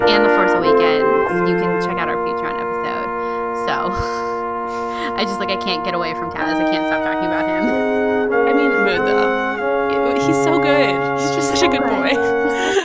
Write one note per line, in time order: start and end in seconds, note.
0.00 0.62 A#3
0.00 0.61 D4
0.00 0.95 F4
0.00 0.63 A#4
0.61 1.27 A3
0.61 1.25 C4
0.61 1.92 C5
0.98 1.30 G4
1.27 1.91 F3
1.27 6.38 F4
1.27 1.91 A4
1.91 6.37 A#3
1.91 7.65 A#4
1.91 6.39 D5
6.37 7.65 D#4
6.37 8.28 D#4
6.37 7.01 G5
7.01 8.28 F#5
7.66 8.30 C4
7.66 12.12 G#4
8.28 8.94 A#3
8.28 8.92 C#4
8.28 8.93 F5
8.93 9.59 G#3
8.93 9.58 C4
8.93 9.56 F#5
9.56 12.75 C#4
9.56 10.21 C#4
9.56 12.12 F5
10.21 11.48 C#3
11.51 11.66 C#4
11.66 12.09 C4
12.09 12.73 A#3
12.09 12.75 A#4
12.09 12.75 F#5